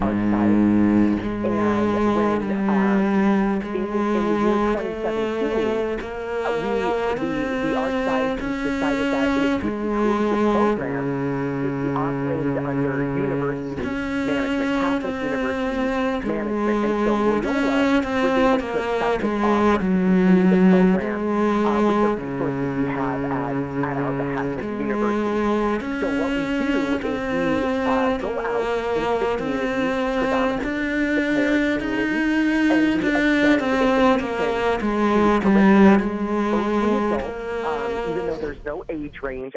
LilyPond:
\new Staff \with { instrumentName = "cello" } { \time 4/4 \tempo 4 = 50 gis,4 gis4 g4 gis4 | a4 ais4 c'4 cis'4 | gis4 cis2~ cis8 cis'8~ | cis'8 c'4 gis4 cis'8 c'8 ais8 |
gis8 fis4 gis4 cis4.~ | cis8 gis4 cis'4 c'4 ais8~ | ais8 c'4 d'4 dis'4 d'8 | c'8 ais8 gis8 g8 gis4 ais4 | }